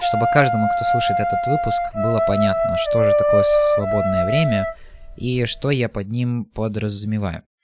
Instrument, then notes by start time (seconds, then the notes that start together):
flute
0.00 F5
1.92 E5
2.85 D5
3.79 E5